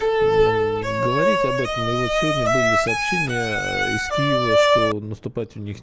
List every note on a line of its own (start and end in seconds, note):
0.00 0.82 A4
0.82 1.64 C#5
1.64 2.46 D#5
2.46 2.86 E5
2.86 3.27 G#5
3.29 4.10 F#5
4.10 4.92 D5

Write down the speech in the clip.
говорить об этом, и вот сегодня были сообщения э, из Киева, что наступать у них